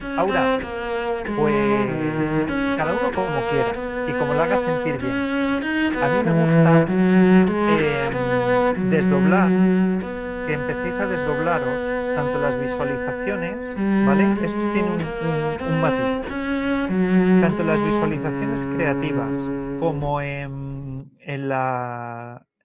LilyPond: \new Staff \with { instrumentName = "cello" } { \time 4/4 \tempo 4 = 96 cis'8 c'8 ais4 gis4 dis4 | cis'8 b8 ais4 b2 | cis'4 dis'8 b8 e4 fis4 | gis8 ais8 b4 fis2 |
b1~ | b2 g4 gis4 | ais4 c'4 cis'4 fis4 | gis4 cis2. | }